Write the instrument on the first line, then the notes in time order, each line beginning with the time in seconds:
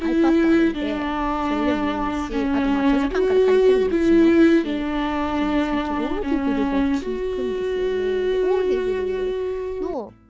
viola
0.00 E4
0.74 D4
2.32 C#4
3.10 F#4
3.90 E4
4.64 D4
6.23 C#4
7.01 F#4